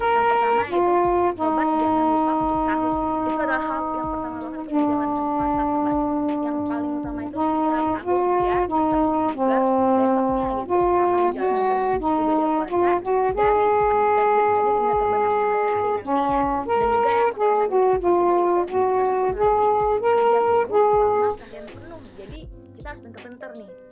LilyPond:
\new Staff \with { instrumentName = "saxophone" } { \time 4/4 \tempo 4 = 90 ais'4 f'4 dis'2~ | dis'2. d'4~ | d'2. dis'4 | f'4 dis'4 c'2 |
f'4 fis'4 dis'4 f'8 fis'8 | gis'1 | cis'4 ais'4 gis'8 fis'8 f'4 | fis'4 gis'4 ais'4 gis'4 | }